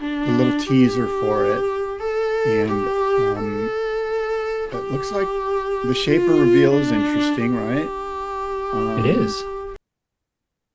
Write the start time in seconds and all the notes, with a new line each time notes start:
0.00 D4
0.66 G4
1.99 A4
2.68 G4
3.36 A4
4.72 G4
6.07 F4
6.70 D4
7.39 G4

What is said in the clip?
the little teaser for it, and um, it looks like the shaper reveal is interesting, right? Um, it is.